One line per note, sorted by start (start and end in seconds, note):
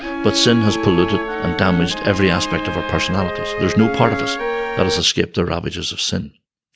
0.00 0.64 C#4
0.00 1.27 E4
0.00 1.90 C#5
0.00 1.25 G#5
0.67 1.88 A3
1.26 1.58 D#4
1.26 1.89 F#5
1.58 1.90 C#4
1.88 3.75 G#3
1.88 3.14 D#4
1.88 3.77 C5
1.88 3.14 G#5
3.14 4.39 G#4
3.14 3.78 D#5
3.76 4.38 C#4
3.76 5.00 C#5
3.76 4.39 F5
4.38 5.00 A#3
4.38 5.00 A#4
4.38 5.00 G5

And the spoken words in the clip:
But sin has polluted and damaged every aspect of our personalities. There's no part of us that has escaped the ravages of sin.